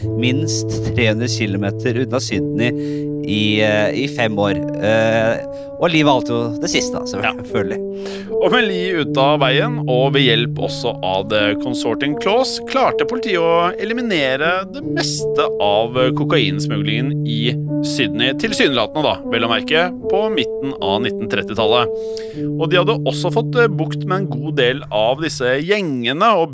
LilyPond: \new Staff \with { instrumentName = "tuba" } { \time 4/4 \tempo 4 = 78 a,2. d4~ | d4.~ d16 d'4 cis'4 d'16~ | d'8. b4 g4 a4 d16~ | d4.~ d16 cis'4 d'4 ais16~ |
ais8. a2 fis8 d8 a16~ | a8. d2~ d16 d'4 | cis'4 b4 a4 g4 | a4 d2. | }